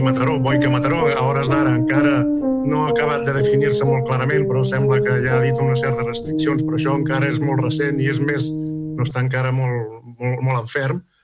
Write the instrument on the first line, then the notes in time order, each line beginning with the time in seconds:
tuba
0.00 C4
0.49 D4
0.98 A#3
1.48 D#4
1.93 D4
2.41 C4
2.86 A#3
3.36 G#3
3.84 A#3
4.29 G3
4.77 G#3
5.29 A#3
6.24 D#3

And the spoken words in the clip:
Mataró, boi que Mataró a hores d'ara encara no ha acabat de definir-se molt clarament, però sembla que ja ha dit unes certes restriccions, però això encara és molt recent i és més, no està encara molt, molt, molt enferm,